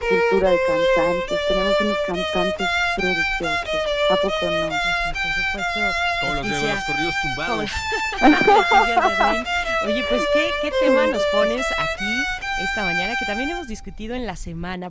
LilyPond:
\new Staff \with { instrumentName = "violin" } { \time 4/4 \tempo 4 = 140 ais'4 c''2 d''4~ | d''4 dis''4 f''4 g''4 | f''8 dis''8 d''4 dis''4 f''4 | g''4 f''2 g''4~ |
g''2 a''4 g''4 | f''4 e''4 f''8 e''8 d''4~ | d''4 c''4 d''4 e''4 | fis''4 g''2. | }